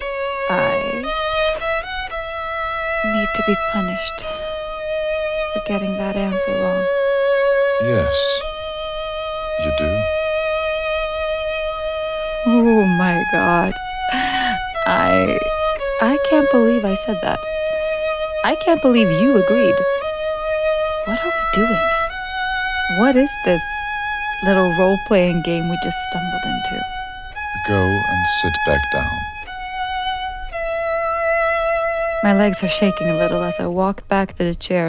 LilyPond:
\new Staff \with { instrumentName = "violin" } { \time 4/4 \tempo 4 = 57 cis''4 dis''8 e''16 fis''16 e''2 | dis''2 cis''2 | dis''1 | gis''4 fis''4 e''8 dis''8 cis''4 |
dis''2 cis''4 dis''4 | e''4 fis''4 gis''2 | fis''2 gis''2 | fis''4 e''2 dis''4 | }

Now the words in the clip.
I need to be punished for getting that answer wrong. Yes, you do. Oh my god. I I can't believe I said that. I can't believe you agreed. What are we doing? What is this little role-playing game we just stumbled into? Go and sit back down. My legs are shaking a little as I walk back to the chair